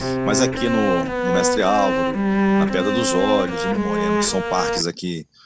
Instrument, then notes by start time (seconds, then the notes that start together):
cello
0.00 C3
0.56 C4
1.06 B3
1.62 C4
2.14 G3
2.68 C4
3.48 A#3
3.75 G#3
4.27 A#3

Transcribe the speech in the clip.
Mas aqui no, no Mestre Álvaro, na Pedra dos Olhos e no Moreno, que são parques aqui